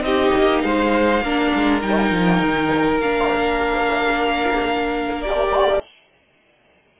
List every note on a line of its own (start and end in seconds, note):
0.00 0.30 C4
0.00 1.21 D#4
0.00 0.64 G4
0.00 0.61 D#5
0.37 0.63 A#3
0.62 1.21 G#3
0.62 1.23 C5
0.62 1.81 F5
1.21 1.50 A#3
1.21 1.81 D4
1.21 5.80 A#4
1.54 1.82 G#3
1.81 2.11 G3
1.81 3.00 D#4
1.81 3.00 G5
2.11 2.40 F3
2.40 2.99 D#3
2.99 5.80 A#3
2.99 5.25 D4
2.99 5.21 F5
5.21 5.80 G4
5.21 5.80 D5